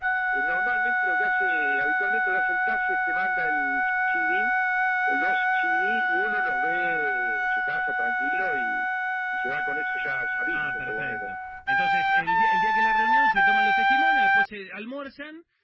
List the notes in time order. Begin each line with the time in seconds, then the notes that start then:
0.00 F#5
11.66 G5
12.26 A5
13.34 G5